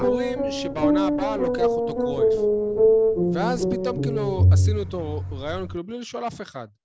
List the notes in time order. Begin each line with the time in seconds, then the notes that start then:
0.00 B3
0.35 C#4
0.80 D4
1.18 C#4
1.38 B3
1.58 A#3
1.96 B3
2.17 A3
2.36 G#3
2.76 A3
3.15 F3
3.59 F#3
3.95 C#3
4.36 F#2